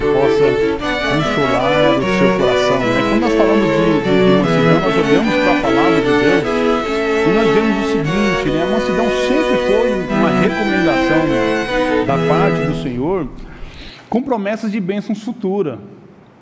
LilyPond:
<<
  \new Staff \with { instrumentName = "violin" } { \time 4/4 \tempo 4 = 149 a'2 fis''4 e''4 | d''4 cis''4 d''4 e''4 | cis''2 d''4 e''4~ | e''8 fis''8 g''4 e''4 fis''4 |
e''1 | fis''4 dis''2.~ | dis''4 e''4 g''2 | fis''2 e''2 | }
  \new Staff \with { instrumentName = "violin" } { \time 4/4 fis'8 g'8 a'4 d''4. cis''8 | b'4 ais'4 b'2 | a'2. gis'4 | a'4 b'4 a'2 |
gis'4 a'2. | cis''4 b'2.~ | b'2. c''4~ | c''4 b'8 a'8 gis'2 | }
  \new Staff \with { instrumentName = "viola" } { \time 4/4 d'8 e'8 fis'8 e'8 d'8 cis'8 b8 cis'8 | d'8 e'8 fis'2 e'4~ | e'2 fis'4 b4 | cis'4 d'4 e'4 d'8 cis'8 |
b4 cis'2. | fis'1~ | fis'4 b4 e'2~ | e'4 dis'4 b2 | }
  \new Staff \with { instrumentName = "cello" } { \time 4/4 d4 d'8 cis'8 b8 a8 gis8 ais8 | b4 fis4 b4 gis4 | a4 gis4 fis4 e4 | a4 b4 cis'4 d'4 |
e'4 a2. | ais4 b2.~ | b4 g8 fis8 e'8 d'8 c'8 b8 | a4 b4 e2 | }
>>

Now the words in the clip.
possa consolar o seu coração. Né? Quando nós falamos de, de, de mansidão, nós olhamos para a palavra de Deus e nós vemos o seguinte: né? a mansidão sempre foi uma recomendação da parte do Senhor com promessas de bênçãos futuras.